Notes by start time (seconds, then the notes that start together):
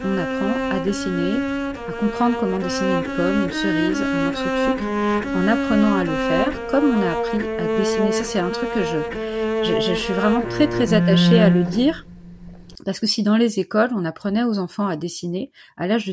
0.00 C4
0.88 C#4
1.74 A#3
2.60 C4
3.05 C#4
3.51 D#4
3.92 C#4
4.33 C4
4.79 G#3
5.23 C#4
6.06 C4
6.53 A#3
7.41 A3
8.24 A#3
9.13 A3
10.00 A#3
10.43 A#2
10.86 F3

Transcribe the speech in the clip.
On apprend à dessiner, à comprendre comment dessiner une pomme, une cerise, un morceau de sucre, en apprenant à le faire, comme on a appris à dessiner. Ça, c'est un truc que je, je, suis vraiment très très attachée à le dire, parce que si dans les écoles, on apprenait aux enfants à dessiner, à l'âge de